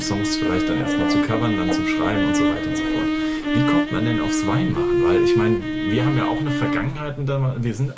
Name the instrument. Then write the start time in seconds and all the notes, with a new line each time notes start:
viola
0.00 D#4
0.84 D4
1.28 D#4
2.13 D4
2.54 D#4
3.44 D4
3.86 D#4
4.75 F4
5.60 D#4
6.45 D4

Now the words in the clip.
Songs vielleicht dann erstmal zu covern, dann zum Schreiben und so weiter und so fort. Wie kommt man denn aufs Wein machen? Weil ich meine, wir haben ja auch eine Vergangenheit miteinander, wir sind